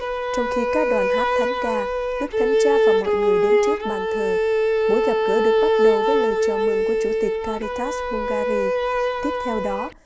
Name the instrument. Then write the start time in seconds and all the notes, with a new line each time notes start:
violin
0.00 B4
2.31 A4
3.04 G#4
3.80 A4
7.61 B4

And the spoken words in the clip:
Trong khi các đoàn hát thánh ca, Đức Thánh Cha và mọi người đến trước bàn thờ. Buổi gặp gỡ được bắt đầu với lời chào mừng của Chủ tịch Caritas Hungary. Tiếp theo đó